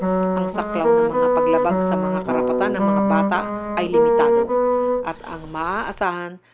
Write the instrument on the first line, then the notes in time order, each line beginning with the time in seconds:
bassoon
0.00 F#3
0.52 G#3
0.82 A#3
1.10 B3
1.68 F#3
2.24 B2
2.77 G3
3.32 G#3
3.92 A#3
4.46 B3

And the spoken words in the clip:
Ang saklaw ng mga paglabag sa mga karapatan ng mga bata ay limitado at ang maaasahan